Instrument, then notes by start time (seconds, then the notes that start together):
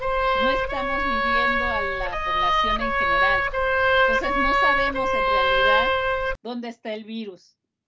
oboe
0.00 C5
0.68 C#5
2.11 D#5
2.79 C#5
3.53 C5
4.22 C#5
4.94 C5